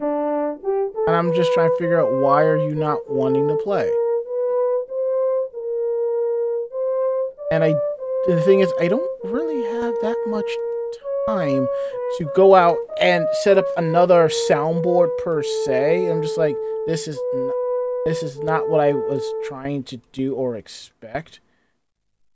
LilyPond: \new Staff \with { instrumentName = "horn" } { \time 4/4 \tempo 4 = 98 d'4 g'8 a'8 b'4 c''4~ | c''8 ais'8 a'4 ais'4 b'4 | c''4 ais'2 c''4 | d''4 c''2 ais'4~ |
ais'2 cis''4. b'8 | cis''8 ais'8 dis''4 cis''8 b'8 ais'4 | b'4 a'2. | b'2 a'2 | }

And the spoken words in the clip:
And I'm just trying to figure out why are you not wanting to play? And I the thing is I don't really have that much time to go out and set up another soundboard per se. I'm just like this is not, this is not what I was trying to do or expect.